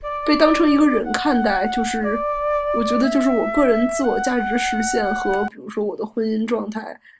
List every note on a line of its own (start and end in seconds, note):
0.02 1.02 D5
1.03 2.03 F#5
2.03 3.02 D5
3.02 4.02 E5
4.03 5.48 F#5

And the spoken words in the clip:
被当成一个人看待，就是我觉得就是我个人自我价值实现和比如说我的婚姻状态，